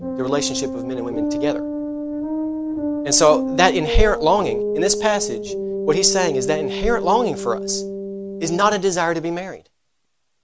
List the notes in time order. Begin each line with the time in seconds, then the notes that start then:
0.00 C4
1.12 D4
2.21 D#4
2.76 D4
3.28 C4
3.83 A#3
4.40 G#3
5.46 G3